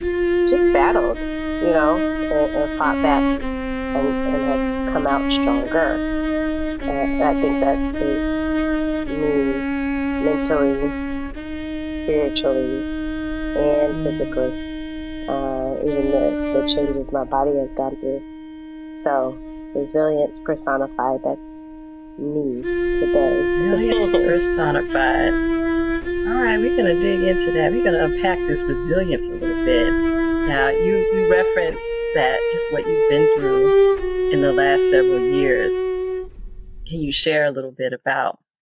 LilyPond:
\new Staff \with { instrumentName = "viola" } { \time 4/4 \tempo 4 = 53 f'4 dis'4. cis'8 c'4~ | c'8 cis'8 dis'4 cis'4 dis'4 | cis'2 dis'2~ | dis'2 d'4 dis'4~ |
dis'1 | f'2 e'4 f'4~ | f'2 e'4 a'4 | ais'4 a'8 g'8 fis'2 | }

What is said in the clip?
just battled you know, and, and fought back and, and have come out stronger. Uh, and I think that is me mentally, spiritually, and mm. physically. Uh, even the, the changes my body has gone through. So resilience personified, that's me today. Resilience personified. All right, we're going to dig into that. We're going to unpack this resilience a little bit. Now, you you referenced that just what you've been through in the last several years. Can you share a little bit about